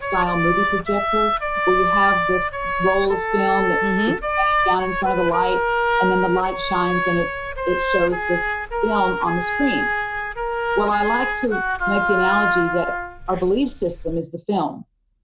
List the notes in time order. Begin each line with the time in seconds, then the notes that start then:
0.00 C#5
0.25 D5
0.85 E5
1.40 D5
2.51 C#5
3.09 A4
4.21 D5
4.78 C#5
5.05 B4
5.32 A#4
6.43 C#5
7.55 C5
8.10 G#4
8.70 A#4
9.25 G#4
10.35 A#4
10.90 G#4
11.50 F#4
11.78 F4